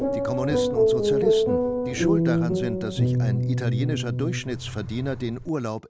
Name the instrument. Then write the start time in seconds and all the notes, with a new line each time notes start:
tuba
0.00 C#4
0.50 B3
0.74 A3
0.98 G#3
1.22 A3
1.46 B3
1.99 E3
2.48 F#3
2.97 B2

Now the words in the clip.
die Kommunisten und Sozialisten, die schuld daran sind, dass sich ein italienischer Durchschnittsverdiener den Urlaub